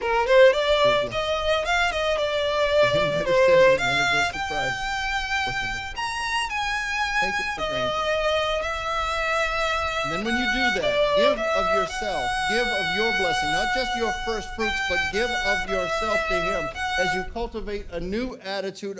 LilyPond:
\new Staff \with { instrumentName = "violin" } { \time 4/4 \tempo 4 = 111 ais'8 c''8 d''4 dis''4 f''8 dis''8 | d''2 c''4 f''4 | g''2. ais''4 | gis''2 dis''2 |
e''2. fis''4 | d''4 e''4 fis''2~ | fis''2. g''4 | fis''4 e''2 fis''4 | }